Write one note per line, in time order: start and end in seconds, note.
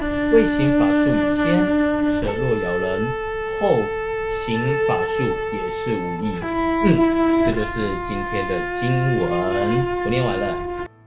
0.00 2.22 D4
2.27 6.41 A4
6.41 7.53 E4
7.54 10.86 F4